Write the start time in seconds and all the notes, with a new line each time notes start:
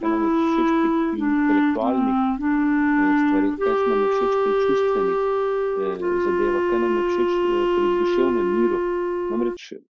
0.00 E4
1.17 D4
1.78 C4
2.38 D4
3.57 G4
5.99 F4